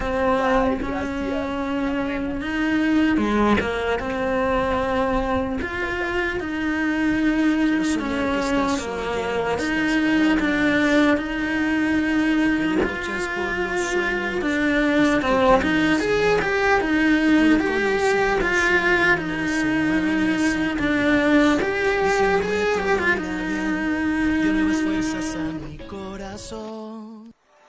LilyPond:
\new Staff \with { instrumentName = "cello" } { \time 4/4 \tempo 4 = 75 c'4 cis'2 dis'4 | gis8 ais8 c'2 f'4 | dis'2 cis'4 ais4 | dis'4 d'4 dis'2 |
f'2 d'4 c'8 dis'8 | gis'8 g'8 dis'4 g'4 f'4 | dis'2 d'4 g'4 | gis'8 g'16 f'16 dis'2. | }